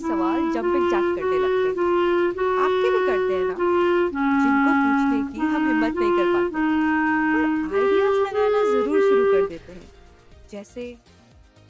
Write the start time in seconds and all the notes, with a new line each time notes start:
0.00 E4
0.60 F4
1.18 F#4
1.74 F4
2.34 F#4
3.56 F4
4.10 C#4
5.36 D#4
5.93 F4
6.50 D#4
7.69 G4
8.30 G#4
8.89 G4